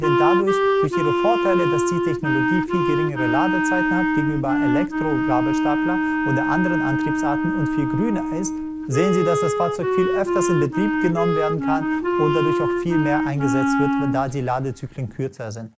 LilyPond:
\new Staff \with { instrumentName = "clarinet" } { \time 4/4 \tempo 4 = 135 f'4 g'4 f'2~ | f'4 dis'4 f'4 dis'4~ | dis'2 d'4 dis'4~ | dis'1~ |
dis'1 | gis'2 fis'4 f'4 | dis'4 gis'4 cis'8 dis'8 f'4~ | f'4 dis'4 cis'2 | }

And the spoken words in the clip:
denn dadurch, durch ihre Vorteile, dass die Technologie viel geringere Ladezeiten hat gegenüber Elektrogabelstapler oder anderen Antriebsarten und viel grüner ist, sehen Sie, dass das Fahrzeug viel öfters in Betrieb genommen werden kann und dadurch auch viel mehr eingesetzt wird, da die Ladezyklen kürzer sind.